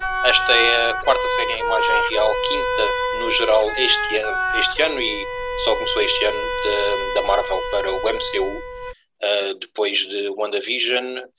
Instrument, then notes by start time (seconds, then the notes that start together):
oboe
0.00 F#4
1.04 B4
1.58 A#4
2.11 B4
3.66 G#4
4.22 F#4
4.76 B4